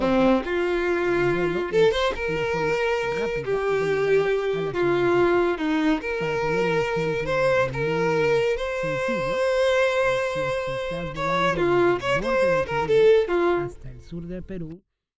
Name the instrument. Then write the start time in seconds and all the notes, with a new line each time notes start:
violin
0.00 C4
0.45 F4
1.72 A4
1.91 C5
2.15 A#4
3.44 G4
4.73 F4
5.58 D#4
6.01 A#4
7.25 C5
7.73 A#4
8.57 C5
11.15 C#5
11.56 F4
12.00 C#5
12.23 C5
12.66 A#4
12.88 A4
13.28 F4